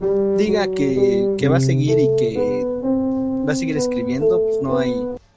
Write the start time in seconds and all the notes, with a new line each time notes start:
0.00 G3
0.47 F#3
0.95 G3
1.40 C3
1.86 A3
2.35 B3
2.82 C4
3.75 B3
4.19 A3
4.69 B3